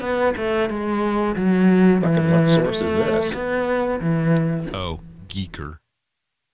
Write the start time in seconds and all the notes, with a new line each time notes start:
0.00 B3
0.37 A3
0.69 G#3
1.35 F#3
2.01 E3
2.65 A3
3.34 B3
4.00 E3